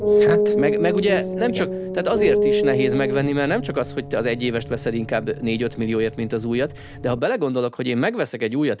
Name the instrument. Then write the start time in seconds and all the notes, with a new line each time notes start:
tuba
0.00 G#3
1.06 F#3
2.13 G#3
3.18 C#3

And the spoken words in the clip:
Hát, meg, meg ugye ez, nem igen. csak, tehát azért is nehéz megvenni, mert nem csak az, hogy te az egy évest veszed inkább 4-5 millióért, mint az újat, de ha belegondolok, hogy én megveszek egy újat